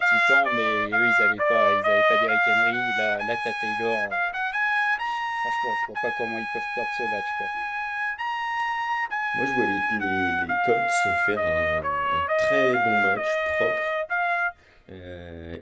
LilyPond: \new Staff \with { instrumentName = "trumpet" } { \time 4/4 \tempo 4 = 132 f''4 d''4 f''4 d''4 | dis''4 f''4 fis''4 gis''4~ | gis''4 f''8 fis''8 gis''4 ais''4~ | ais''4 gis''2.~ |
gis''2 ais''2 | gis''2 fis''4 f''4~ | f''4 dis''4 cis''4 dis''4 | f''4 dis''2 f''4 | }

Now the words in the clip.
Titans, mais eux, ils n'avaient pas, ils avaient pas d'Eric Henry. Là, là, t'as Taylor. Franchement, je vois pas comment ils peuvent perdre ce match, quoi. Moi, je vois les, les, Colts faire un, un, très bon match propre euh,